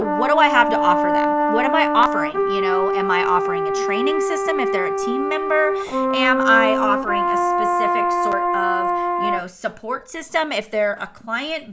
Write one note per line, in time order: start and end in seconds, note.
0.00 2.34 D4
2.34 5.87 G4
5.89 7.06 C4
7.06 9.41 F4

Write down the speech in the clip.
what do I have to offer them? What am I offering? You know, am I offering a training system if they're a team member? Am I offering a specific sort of, you know, support system if they're a client